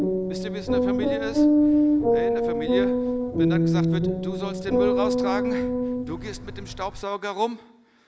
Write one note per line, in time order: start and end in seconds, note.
0.00 0.67 F#3
0.67 1.01 B3
1.02 1.33 C#4
1.33 2.00 D4
2.02 2.66 A#3
2.66 3.33 B3
3.35 4.00 E3
4.00 4.67 F#3
4.70 6.03 B3